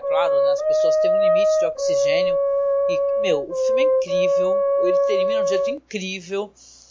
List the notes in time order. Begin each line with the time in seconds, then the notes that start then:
0.00 C#5
0.58 D#5
1.75 C#5
3.49 C5
4.06 C#5